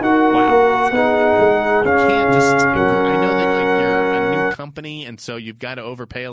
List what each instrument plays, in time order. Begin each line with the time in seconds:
0.00 tuba D#4, trombone F#4, horn A#4, trumpet F#5
0.46 tuba A#3
0.91 tuba B3, trombone D#4, horn G#4
1.38 tuba G#3
1.84 tuba C#4, trombone C#4, trumpet F5
2.28 tuba C#3
2.73 tuba F#3, horn A#4, trumpet F#5